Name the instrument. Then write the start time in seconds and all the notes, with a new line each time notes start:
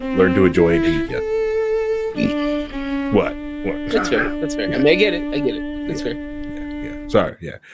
viola
0.00 C4
0.54 E4
1.08 A4
2.14 D4
2.71 C#4
3.23 D4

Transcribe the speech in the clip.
Learn to enjoy it, media. What? What? That's fair. That's fair. I mean, I get it. I get it. That's Yeah. fair. Yeah, yeah. Sorry, yeah.